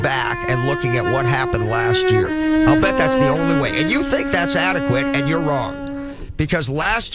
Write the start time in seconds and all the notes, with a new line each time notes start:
0.00 F4
1.67 F#4
2.27 D#4
2.81 C4
3.36 C#4
3.67 D#4
3.91 C#4